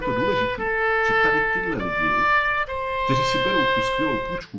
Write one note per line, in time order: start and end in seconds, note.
0.00 0.58 B4
0.58 1.76 A4
1.78 2.66 D5
2.67 4.41 C5